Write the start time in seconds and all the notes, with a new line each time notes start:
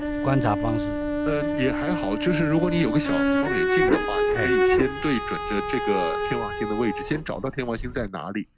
0.00 D4
3.05 C#4
3.45 F#4
3.94 G#4
4.35 F#4
4.80 G#4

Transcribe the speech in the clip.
观察方式？呃，也还好，就是如果你有个小望远镜的话，你可以先对准着这个天王星的位置，先找到天王星在哪里。